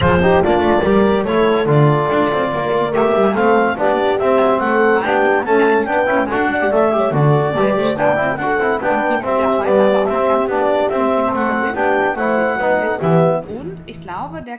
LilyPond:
<<
  \new Staff \with { instrumentName = "clarinet" } { \time 4/4 \tempo 4 = 143 c''4 d''2 cis''4 | d''2. e''4 | f''4 d''4 e''4 fis''4 | g''4 a''4 g''4 fis''4 |
e''4 d''2 g''4 | fis''4 g''4 e''4 d''4 | e''4 d''4 e''4 fis''4 | g''4 fis''2 e''4 | }
  \new Staff \with { instrumentName = "horn" } { \time 4/4 gis'8 g'8 f'4 ais'4 a'4~ | a'2 ais'2 | a'4 g'2 a'4 | g'4 a'4 b'4 a'8 d''8~ |
d''8 cis''8 a'4 b'8 c''8 d''4 | a'4 b'4 g'2~ | g'2. a'4 | g'4 c''4 b'8 a'8 g'4 | }
  \new Staff \with { instrumentName = "trombone" } { \time 4/4 f'8 dis'8 d'4 g'4 e'4 | f'2. g'4 | c'4 d'4 c'2 | d'4 a4 d'8 e'8 fis'8. g'16 |
a'8 g'8 fis'4 g'4 d'8 e'8 | fis'8 e'8 d'4 c'4 b4 | c'4 d'4 c'2 | d'4 e'4 dis'4 b4 | }
  \new Staff \with { instrumentName = "double bass" } { \time 4/4 f4 ais8 a8 g4 a4 | d4 d'8 c'8 ais4 a8 g8 | a4 b4 c'4 a4 | b4 cis'4 b8 cis'8 d'4 |
a4 d4 g8 a8 b8 c'8 | d'8 c'8 b4 c'4 g4 | c'4 b4 c'4 a4 | b4 a4 b4 e4 | }
>>